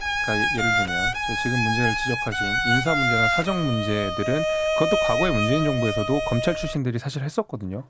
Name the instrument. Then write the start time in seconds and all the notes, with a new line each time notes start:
violin
0.00 G#5
0.57 F5
0.87 F#5
1.14 G#5
2.31 F#5
2.85 F5
3.45 D#5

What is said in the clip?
그러니까 예를 들면 지금 문제를 지적하신 인사 문제나 사정 문제들은 그것도 과거의 문재인 정부에서도 검찰 출신들이 사실 했었거든요.